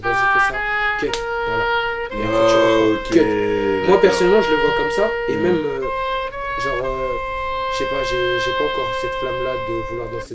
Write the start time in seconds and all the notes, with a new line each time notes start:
0.03 G4
0.52 G#4
1.07 A#4
2.09 C5
3.17 A#4
5.80 C5
6.31 C#5
6.83 C5